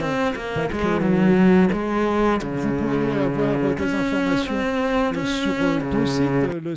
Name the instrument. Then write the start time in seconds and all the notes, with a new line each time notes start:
cello
0.00 C4
0.35 A#3
0.72 G#3
1.00 F#3
1.72 G#3
2.41 C#3
3.78 C#4
4.46 C4
5.14 C#4
5.81 C#3